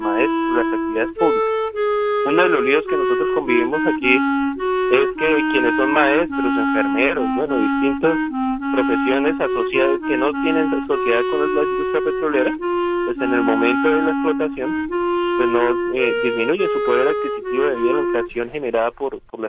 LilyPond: \new Staff \with { instrumentName = "clarinet" } { \time 4/4 \tempo 4 = 105 e'2 a'4 gis'4~ | gis'4 fis'4 e'8 dis'8 cis'4 | fis'4 dis'2 cis'4~ | cis'8 c'8 cis'4 dis'8 c'8 cis'4~ |
cis'8 fis'8 f'8 dis'8 cis'4 fis'4~ | fis'4. dis'8 f'4 cis'4~ | cis'4. dis'8 f'2 | ais'4 gis'4. fis'8 f'4 | }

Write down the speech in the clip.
maestros, las actividades públicas. Uno de los líos que nosotros convivimos aquí es que quienes son maestros, enfermeros, bueno, distintas profesiones asociadas que no tienen sociedad con la industria petrolera, pues en el momento de la explotación, pues no eh, disminuye su poder adquisitivo debido a la inflación generada por, por la